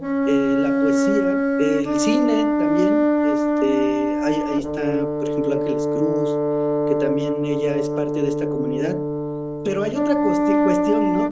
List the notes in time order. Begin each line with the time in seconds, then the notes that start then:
0.00 C#4
1.83 D4
4.62 D3
9.93 D4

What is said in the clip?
eh, la poesía, el cine también. Este, ahí está, por ejemplo, Ángeles Cruz, que también ella es parte de esta comunidad. Pero hay otra cuestión, ¿no?